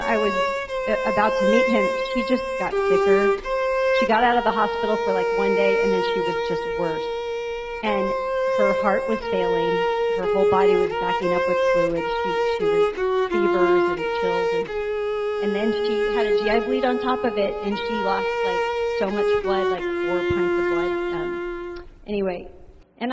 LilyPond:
\new Staff \with { instrumentName = "violin" } { \time 4/4 \tempo 4 = 88 cis''4 c''2. | g'4 c''4 ais'2~ | ais'2.~ ais'8 c''8~ | c''4. ais'4. gis'4 |
ais'8 c''4 ais'4 gis'8 fis'8 f'8~ | f'8 ais'4 gis'2~ gis'8~ | gis'2 ais'2 | gis'8 fis'8 f'2. | }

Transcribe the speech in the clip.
I was uh, about to meet him, she just got sicker. She got out of the hospital for like one day, and then she was just worse. And her heart was failing. Her whole body was backing up with fluid. She she was fevers and chills and and then she had a GI bleed on top of it, and she lost like so much blood, like four pints of blood. Um, anyway, and